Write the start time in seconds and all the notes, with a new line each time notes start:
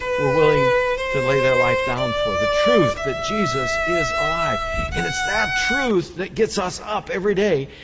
0.00 B4
0.97 C5
1.97 D5
2.96 E5
4.91 F#5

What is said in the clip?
were willing to lay their life down for the truth that Jesus is alive. And it's that truth that gets us up every day